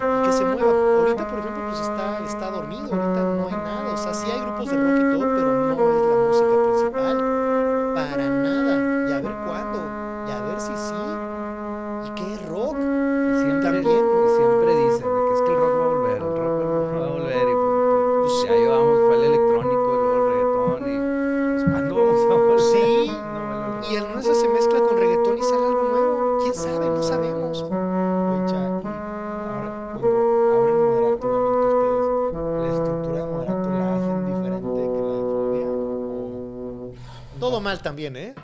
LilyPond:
\new Staff \with { instrumentName = "bassoon" } { \time 4/4 \tempo 4 = 52 c'8 ais8 gis4. fis8 gis4 | cis'8 c'8 ais4 c'4 cis'4 | gis2. cis'4 | ais4 b4 e4 b4 |
ais4 b4 cis'4 ais4 | gis4 ais4 b4 e4 | fis4 gis4 ais4 b4 | e4 fis4 b,2 | }